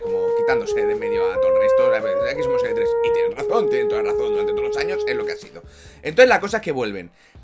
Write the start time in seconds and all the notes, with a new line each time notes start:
0.00 A#4
0.65 G#4
1.00 A#4
1.33 C5
2.00 C#5
2.34 B4
2.67 A#4
3.37 G#4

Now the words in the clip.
Como quitándose de medio a todo el resto. Aquí somos el E3. Y tienen razón, tienen toda razón. Durante todos los años es lo que ha sido. Entonces la cosa es que vuelven